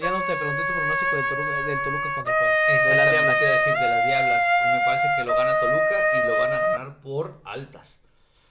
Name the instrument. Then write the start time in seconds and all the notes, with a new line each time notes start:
trumpet
0.01 C#5
2.25 D#5
3.75 F5
5.27 D#5